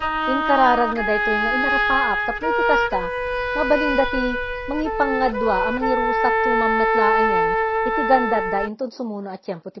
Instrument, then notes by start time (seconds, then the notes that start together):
oboe
0.00 D#4
0.96 G#4
2.41 A#4
2.90 B4
4.84 A4
5.32 B4
5.81 A4